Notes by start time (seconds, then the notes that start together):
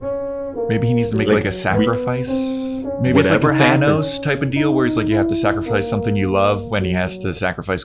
0.01 C#4
0.56 A#3
1.12 F#3
1.71 B3
2.27 C4
2.84 C#4
3.41 D#4
3.94 C#4
4.55 D#4
5.09 E4
5.66 A#3
6.79 F#3